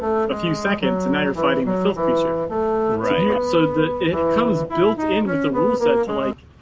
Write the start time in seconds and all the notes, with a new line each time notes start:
0.00 A3
0.29 G#3
0.80 F#3
1.34 E3
1.65 F#3
1.94 E3
2.48 A3
2.99 B3
4.11 E3
4.69 E4
4.96 D#4
5.25 C#4
5.52 B3
5.78 A#3
6.06 G#3